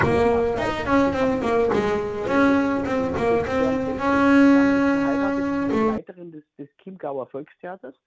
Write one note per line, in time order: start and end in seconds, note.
0.02 0.58 A#3
0.58 0.85 D#4
0.85 1.12 C#4
1.12 1.41 C4
1.41 1.70 A#3
1.73 2.27 G#3
2.27 2.84 C#4
2.85 3.14 C4
3.17 3.45 A#3
3.46 3.98 C4
3.98 5.70 C#4
5.71 5.98 A3